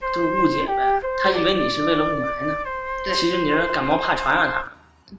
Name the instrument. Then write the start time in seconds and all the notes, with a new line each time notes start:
flute
0.01 C5
0.66 G4
1.02 C5
1.33 D5
2.65 C5